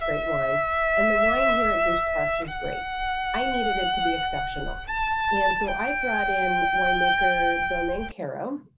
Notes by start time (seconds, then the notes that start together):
0.00 E5
2.47 F#5
4.87 A5
5.67 G5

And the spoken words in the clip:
great wine. And the wine here at Goosecross was great. I needed it to be exceptional. And so I brought in winemaker Bill Nancarrow,